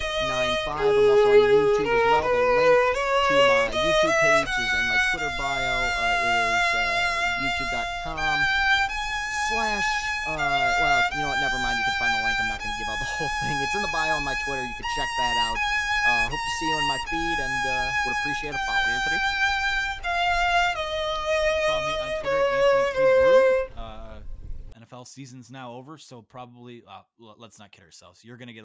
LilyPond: \new Staff \with { instrumentName = "violin" } { \time 4/4 \tempo 4 = 81 dis''4 gis'4. ais'8 b'4 | cis''4 dis''8 e''8 fis''4 f''4~ | f''2. g''4 | gis''2 f''4 g''4~ |
g''4 gis''2. | ais''4 gis''4 ais''4 gis''4~ | gis''4 g''2 f''4 | dis''2 cis''4 c''4 | }